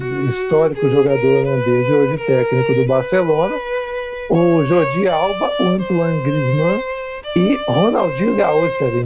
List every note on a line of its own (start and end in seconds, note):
0.00 0.71 F#4
0.75 1.08 G#4
1.08 1.45 A#4
1.45 2.17 B4
2.17 2.87 A#4
2.87 4.31 B4
4.34 5.06 C#5
5.07 5.78 D5
5.78 7.23 C5
7.23 7.95 D5
7.95 9.04 C5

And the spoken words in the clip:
histórico jogador holandês e hoje técnico do Barcelona. O Jordi Alba, o Antoine Griezmann e Ronaldinho Gaúcho, Sérgio,